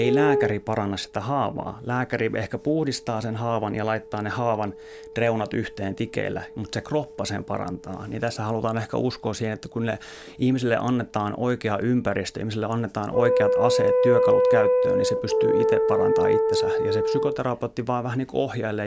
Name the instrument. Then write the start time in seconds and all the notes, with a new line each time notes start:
horn
0.00 G#4
0.52 A4
13.12 B4
15.28 A4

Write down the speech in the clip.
ei lääkäri paranna sitä haavaa. Lääkäri ehkä puhdistaa sen haavan ja laittaa ne haavan reunat yhteen tikeillä, mutta se kroppa sen parantaa. Niin tässä halutaan ehkä uskoa siihen, että kun ne ihmisille annetaan oikea ympäristö, ihmisille annetaan oikeat aseet, työkalut käyttöön, niin se pystyy itse parantamaan itsensä. Ja se psykoterapeutti vaan vähän niin kuin ohjailee